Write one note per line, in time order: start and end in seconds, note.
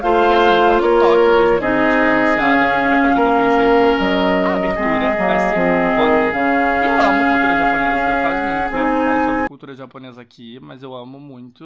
0.00 0.81 A3
0.00 1.60 F4
0.00 0.82 C5
0.00 0.79 F5
0.81 1.60 A#3
0.81 1.60 A#4
0.81 1.61 C#5
1.60 2.39 C4
1.60 2.38 D#4
1.60 3.15 G#4
1.60 2.39 D#5
2.38 4.75 C#4
2.38 3.15 C#4
2.38 3.98 F5
3.15 3.94 A#3
3.15 4.73 A#4
3.98 4.77 F#3
3.98 6.32 D#5
4.75 5.17 G#3
4.75 5.15 C4
4.75 9.47 G#4
5.17 5.54 F#3
5.17 5.55 A#3
5.54 5.94 F3
5.54 6.32 C4
5.95 6.33 D#3
6.32 7.90 C#3
6.32 8.69 C#4
6.32 8.28 F5
7.91 8.70 C#4
8.28 8.68 F#5
8.70 9.47 C4
8.70 9.47 D#4
8.70 9.47 G#5